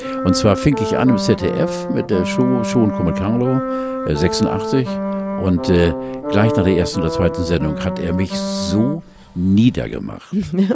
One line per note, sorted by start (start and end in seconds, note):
0.00 0.69 C4
0.70 1.04 A3
1.04 1.37 G3
1.37 2.06 F3
2.10 3.42 G3
3.42 4.11 C4
4.13 4.82 A3
4.84 5.53 G3
5.54 6.21 C3
6.21 6.90 D3
6.91 7.58 E3
7.58 8.27 F#3
8.28 8.97 G3